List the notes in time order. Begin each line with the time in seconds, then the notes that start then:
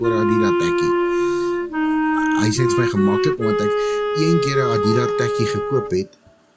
0.00 F4
1.69 D#4
2.54 F4
2.92 F#4
3.38 G#4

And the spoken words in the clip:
oor Adidas tekkie hy sê dit vir my gemaklik omdat ek een keer 'n Adidas tekkie gekoop het